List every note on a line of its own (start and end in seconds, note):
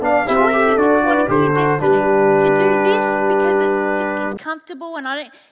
0.00 0.26 B3
0.00 0.26 D4
0.00 0.26 D5
0.00 0.28 F5
0.26 0.75 C4
0.26 0.36 E4
0.26 0.51 G4
0.26 0.77 E5
0.36 0.48 F4
0.52 0.78 G4
0.52 1.03 A4
0.75 1.27 D4
0.75 1.27 F#4
0.75 1.29 D5
1.05 1.30 B4
1.27 1.79 D3
1.27 1.52 G4
1.27 1.81 A4
1.27 1.81 C5
1.54 1.79 F#4
1.79 4.36 G3
1.79 4.35 D4
1.79 4.37 G4
1.79 4.37 B4